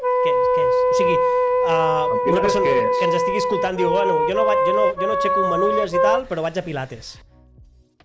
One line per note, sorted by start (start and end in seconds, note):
0.00 3.71 B4
3.75 4.32 A#4
4.32 4.94 C5
4.94 5.87 C#5
5.91 6.22 C5